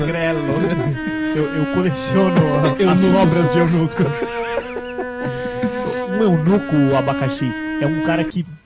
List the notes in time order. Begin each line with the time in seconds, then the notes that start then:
0.00 E4
0.92 D#4
1.40 C#4
1.87 C4
2.77 C#4
3.22 B3
3.69 A#3
4.61 B3
6.47 C#4
7.37 D#4